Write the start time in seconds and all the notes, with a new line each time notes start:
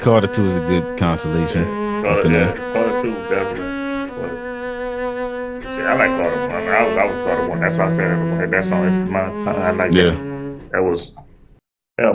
0.00 B3
1.04 A#3
1.55 G#3
2.05 A#3
2.57 B3
3.05 A#3
3.57 C#4
4.08 B3
5.63 C4
6.24 B3
6.51 A3
7.00 B3
7.51 E3
8.58 F#3
9.06 G#3
10.08 C#3